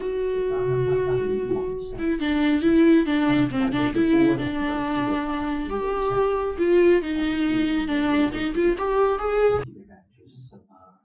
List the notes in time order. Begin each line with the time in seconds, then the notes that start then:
0.00 F#4
1.98 E4
2.19 D4
2.62 E4
3.06 D4
3.51 C4
3.72 D4
3.94 E4
4.38 D4
5.69 G4
6.58 F4
7.02 D#4
7.87 D4
8.32 D#4
8.54 F4
8.78 G4
9.18 G#4